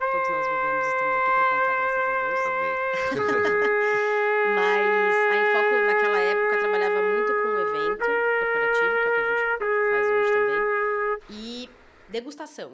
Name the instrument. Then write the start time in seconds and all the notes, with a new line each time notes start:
trumpet
0.00 C5
3.17 G#4
8.00 A#4
9.60 G#4